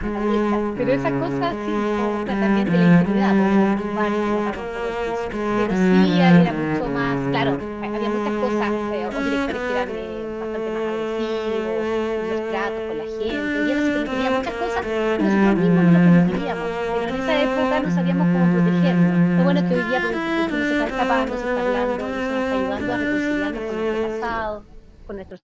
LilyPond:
\new Staff \with { instrumentName = "cello" } { \time 4/4 \tempo 4 = 79 gis4 cis4 gis4 g8 f8 | g4 gis4 ais4 gis8 fis8 | f8 dis8 cis4 gis2 | cis'8 b8 a2.~ |
a4. d'4 c'8 ais8 a8 | g8 f4 ais4 c'4 f8~ | f2 f'8 e'8 d'8 c'8 | b4 c'4 d'4 a4 | }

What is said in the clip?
protagonista. Pero esas cosas así, como, bueno, también de la ingenuidad, pues de cuando uno parte, no paga un poco el piso. Sí. Pero sí era mucho más, claro, ha- había muchas cosas, eh, o directores que eran eh, bastante más agresivos, los tratos con la gente, hoy día no se permitiría muchas cosas y nosotros mismos no los permitiríamos, pero en esa época no sabíamos cómo protegernos. Lo bueno es que hoy día por, último se está destapando, se está hablando y eso nos está ayudando a reconciliarnos con nuestro pasado, con nuestros